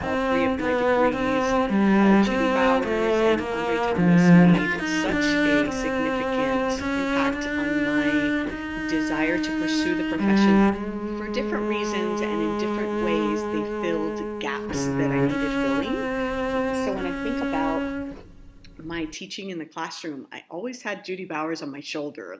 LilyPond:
\new Staff \with { instrumentName = "cello" } { \time 4/4 \tempo 4 = 106 c'4 b4 c'4 g4 | c'4 a4 ais4 f4 | f'8 dis'8 d'4 c'2 | cis'4 d'2 dis'4~ |
dis'2 g4 gis4~ | gis1~ | gis2 cis4 cis'4 | c'2 cis'2 | }